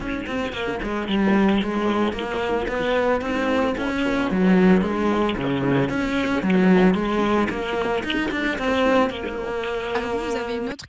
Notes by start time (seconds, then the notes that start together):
0.00 C#4
0.26 C4
0.52 A#3
0.83 G#3
1.08 G3
1.62 G#3
2.13 A#3
2.67 B3
3.21 C4
3.77 C#4
4.30 F#3
4.81 G#3
5.37 C#3
5.89 C#4
6.43 F#3
6.94 G#3
7.49 A#3
8.03 D#4
8.31 D4
8.58 C4
9.10 A#3